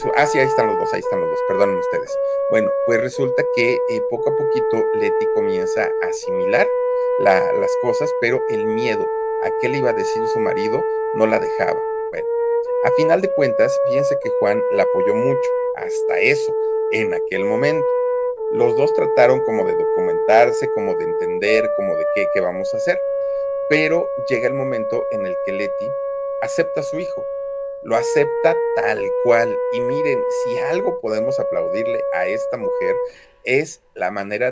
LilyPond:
\new Staff \with { instrumentName = "horn" } { \time 4/4 \tempo 4 = 58 a'4 b'4 cis''4 b'4 | a'2 b'2 | a'2.~ a'8. ais'16~ | ais'16 b'8 cis''4 b'4. a'8.~ |
a'8. b'4 a'2~ a'16~ | a'8. d''4 cis''2~ cis''16~ | cis''2. ais'4 | b'2 cis''4. b'8 | }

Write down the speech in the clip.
ah, ahí están los dos, ahí están los dos, perdonen ustedes. Bueno, pues resulta que eh, poco a poquito Leti comienza a asimilar las cosas, pero el miedo a qué le iba a decir su marido no la dejaba. Bueno, a final de cuentas, fíjense que Juan la apoyó mucho, hasta eso, en aquel momento. Los dos trataron como de documentarse, como de entender, como de qué, qué vamos a hacer, pero llega el momento en el que Leti acepta a su hijo lo acepta tal cual. Y miren, si algo podemos aplaudirle a esta mujer es la manera